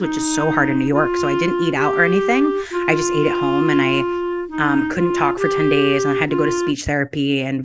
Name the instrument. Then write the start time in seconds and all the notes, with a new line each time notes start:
clarinet
0.00 D#4
0.91 F4
1.75 G4
2.71 F4
4.48 D#4
4.94 F4
5.36 G4
6.28 F4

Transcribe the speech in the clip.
which is so hard in New York. So, I didn't eat out or anything. I just ate at home and I um, couldn't talk for 10 days and I had to go to speech therapy and